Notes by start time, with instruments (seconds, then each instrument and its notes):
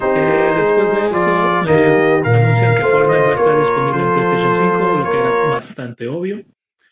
0.00 tuba C4, trombone D#4, horn G4, trumpet C5
0.28 tuba A#3
0.54 tuba G#3, horn G#4
1.10 tuba F3, trombone F4, trumpet D5
1.65 tuba D#3, trombone A#3, horn G4, trumpet D#5
2.23 tuba A#2, trombone A#4, horn A#4, trumpet F5
2.81 tuba A3, trombone F4, horn C5
3.08 trumpet D#5
3.36 tuba A#3, horn A#4, trumpet C#5
3.92 tuba F3, horn A4, trumpet C5
5.03 tuba A#3, horn A#4, trumpet C#5